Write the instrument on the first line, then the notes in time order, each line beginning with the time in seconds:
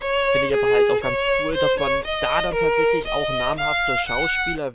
violin
0.01 C#5
0.50 G#4
1.01 C#5
1.53 C5
1.77 C#5
2.04 D#5
2.51 A#4
3.04 D#5
3.57 F5
4.05 F#5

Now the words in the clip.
Finde ich aber halt auch ganz cool, dass man da dann tatsächlich auch namhafte Schauspieler,